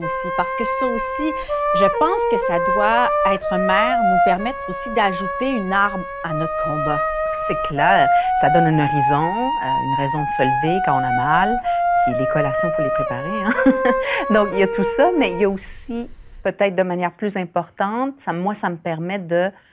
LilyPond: \new Staff \with { instrumentName = "flute" } { \time 4/4 \tempo 4 = 124 c''2. d''4 | ais'4 c''4 d''4 dis''4 | f''4 cis''2.~ | cis''4 dis''2. |
f''4 fis''4 gis''4 ais''4~ | ais''4 gis''4 fis''2 | f''4 dis''2 cis''4 | c''4 cis''4 ais'2 | }